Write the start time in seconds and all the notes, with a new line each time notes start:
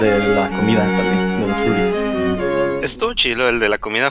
0.00 C#4 G#4 F5
0.49 F#3 A#4 F#5
1.42 G#3 G#4 F5
1.69 F#3
1.91 G#3 C4 D#5
2.13 F#2 F#4
2.37 C#3 G#3 F4 C#5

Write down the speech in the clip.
de la comida también, de los furis. Estuvo chilo, el de la comida